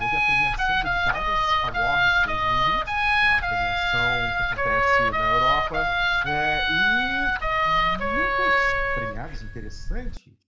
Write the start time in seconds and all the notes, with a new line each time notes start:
0.00 G#5
0.58 F#5
0.84 F5
1.14 D#5
1.73 F5
2.27 D#5
2.86 G#5
3.42 F5
4.56 C#5
5.12 D#5
5.73 F5
6.25 F#5
7.41 D#5
7.99 C#5